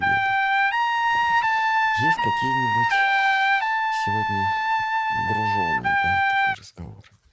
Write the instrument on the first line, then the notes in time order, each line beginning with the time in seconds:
trumpet
0.00 G5
0.71 A#5
1.42 A5
2.17 A#5
2.90 G5
3.61 A5
5.83 G5